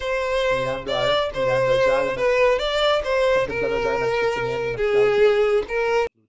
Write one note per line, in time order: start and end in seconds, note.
0.00 0.85 C5
0.87 1.30 D5
1.34 2.16 C5
2.16 2.58 B4
2.58 3.02 D5
3.04 3.47 C5
3.48 4.76 A#4
4.76 5.63 G#4
5.68 6.07 A#4